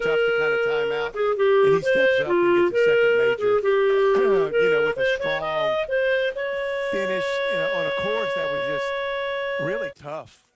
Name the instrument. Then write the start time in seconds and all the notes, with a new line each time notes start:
clarinet
0.00 A#4
1.14 G#4
1.36 G4
1.82 C5
2.26 F4
2.71 A#4
3.38 G#4
3.62 G4
4.49 A#4
4.95 C5
5.19 C#5
5.40 D#5
5.87 C5
6.35 C#5